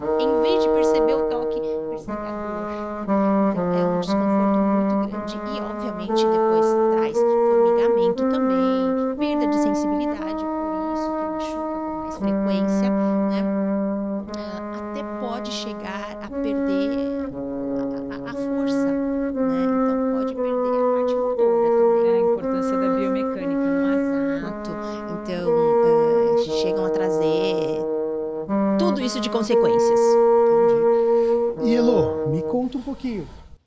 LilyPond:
\new Staff \with { instrumentName = "bassoon" } { \time 4/4 \tempo 4 = 59 dis2 gis4 g8 f8 | g4 gis4 a4 ais4 | c'4 d'4 dis'2 | g2 gis2 |
cis'4 cis4 cis'4 c'4 | b4 ais4 c'4 cis'4 | gis4 ais4 dis2 | g8 gis8 ais2 dis4 | }